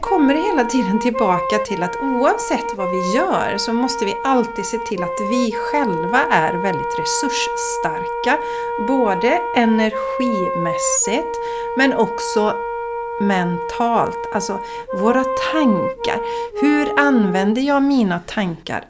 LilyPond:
\new Staff \with { instrumentName = "saxophone" } { \time 4/4 \tempo 4 = 109 ais'2 c''4 ais'4~ | ais'4 c''4 ais'2~ | ais'4 c''4 ais'2~ | ais'1~ |
ais'2 c''2 | ais'1~ | ais'2. c''4~ | c''4 ais'4 gis'2 | }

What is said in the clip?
kommer det hela tiden tillbaka till att oavsett vad vi gör så måste vi alltid se till att vi själva är väldigt resursstarka. Både energimässigt men också mentalt, alltså våra tankar. Hur använder jag mina tankar?